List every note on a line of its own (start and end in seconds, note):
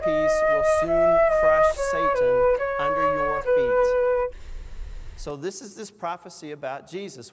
0.00 0.86 D#5
0.86 1.29 E5
1.29 1.72 D#5
1.76 2.14 C#5
2.14 2.57 B4
2.58 3.43 C#5
3.44 4.30 B4